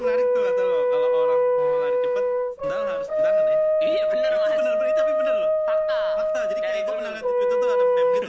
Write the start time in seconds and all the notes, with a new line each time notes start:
0.00 B4
2.58 C#5
3.08 D#5
7.21 B4